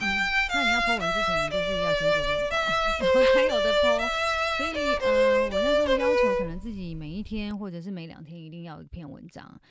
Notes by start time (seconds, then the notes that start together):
0.00 G5
0.49 F5
1.00 E5
1.50 D5
2.50 E5
3.00 C5
3.49 D5
3.98 E5
4.74 D5
5.00 C5
5.51 D5
5.87 C5
5.98 B4